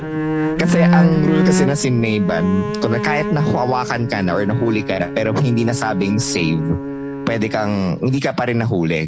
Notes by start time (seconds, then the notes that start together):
0.00 D#3
0.56 F3
1.14 F#3
1.68 G#3
3.95 C#3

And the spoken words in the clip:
Kasi ang rule kasi na sineban, kung na kahit nahawakan ka na or nahuli ka na, pero hindi nasabing save, pwede kang, hindi ka pa rin nahuli.